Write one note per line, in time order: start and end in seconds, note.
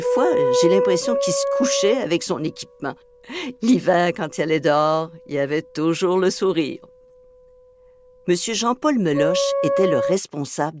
0.00 1.02 B4
1.02 2.02 C#5
2.02 9.13 B4
9.13 10.15 C#5